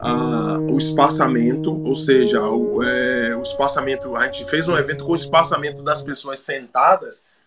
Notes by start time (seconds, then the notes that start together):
0.03 D#3
2.07 G#3
2.81 C#4
4.69 C#3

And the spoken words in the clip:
o espaçamento, ou seja, o, é, o espaçamento. A gente fez um evento com o espaçamento das pessoas sentadas